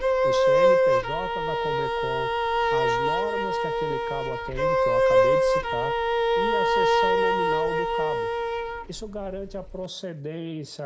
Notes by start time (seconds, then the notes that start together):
0.00 C5
1.03 A#4
4.56 C5
5.62 A#4